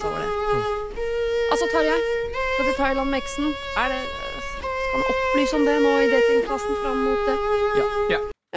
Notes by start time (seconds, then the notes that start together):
0.00 G#4
0.96 A#4
2.33 C5
2.76 C#5
4.62 C5
5.53 A#4
6.46 G#4